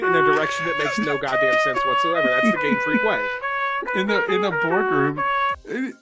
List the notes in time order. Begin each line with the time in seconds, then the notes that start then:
0.02 F#4
0.41 C#5
1.31 D#5
1.74 C#5
2.14 D#5
2.55 B4
3.41 C#5
3.86 B4
4.07 A#4
4.28 G#4
4.51 A#4
4.70 F#4
5.16 C#5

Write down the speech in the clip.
in a direction that makes no goddamn sense whatsoever. That's the Game Freak way. in a in a boardroom, it-